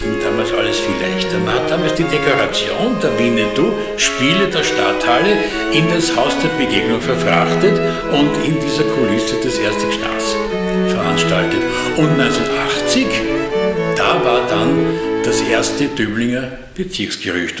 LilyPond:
<<
  \new Staff \with { instrumentName = "violin" } { \time 4/4 \tempo 4 = 120 cis''2. dis''4 | f''4 dis''2. | e''4 fis''4 gis''4 fis''8 gis''16 a''16 | fis''2 e''2~ |
e''4 cis''2 b'4 | cis''4 dis''4 e''8. fis''4~ fis''16 | e''4. d''8 cis''8 d''16 e''16 d''8 cis''8 | b'4. a'2~ a'8 | }
  \new Staff \with { instrumentName = "violin" } { \time 4/4 gis'4 ais'2~ ais'8 c''8 | cis''4 c''2. | cis''4 b'2 cis''4 | b'4. a'8 gis'2 |
b'4 a'2 b'4 | a'2 gis'8. a'16 b'8. a'16 | gis'2 a'2~ | a'4 gis'4 e'2 | }
  \new Staff \with { instrumentName = "viola" } { \time 4/4 f'2 fis'2 | gis'1~ | gis'4 fis'4 e'8 dis'8 e'4~ | e'8 cis'8 dis'4 b2 |
e'1~ | e'4 fis'4 b8 e'4 dis'8 | b4 cis'8 d'8 e'4 a4 | fis'4 e'4 cis'2 | }
  \new Staff \with { instrumentName = "cello" } { \time 4/4 cis'8 b8 ais8 gis8 fis8 f8 dis4 | cis4 gis2. | cis'4 dis'4 e'4 a4 | b4 b,4 e2 |
gis4 a2 gis4 | a8 gis8 fis4 e4 b,4 | e8 d8 cis8 b,8 a,8 cis8 fis8 e8 | d8 b,8 e4 a,2 | }
>>